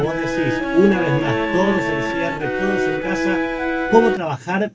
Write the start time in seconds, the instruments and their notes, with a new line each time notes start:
0.00 viola E4, cello E4, clarinet G#5
0.06 clarinet B4
0.34 cello D#4
0.60 cello C#4, clarinet C#5
0.92 cello B3
1.21 cello A3, clarinet A5
1.49 cello G#3
1.80 cello A3
2.12 cello C#4
2.40 cello D#4, viola F#4, clarinet B4 F#5
3.01 cello E4, viola E4, clarinet G#5
3.58 clarinet F#5
3.88 cello D#4, viola F#4